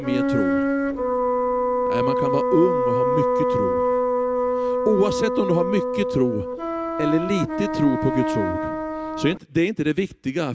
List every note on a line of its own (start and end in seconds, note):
0.00 0.94 C#4
0.95 6.56 B3
6.56 7.47 E4
7.47 9.34 D#4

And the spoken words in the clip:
mer tro. Nej, man kan vara ung och ha mycket tro. Oavsett om du har mycket tro eller lite tro på Guds ord, så det är inte det viktiga.